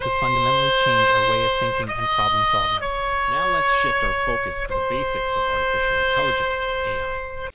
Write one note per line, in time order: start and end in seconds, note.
0.00 1.87 C5
1.87 2.80 D#5
2.80 4.68 C#5
4.69 7.50 C5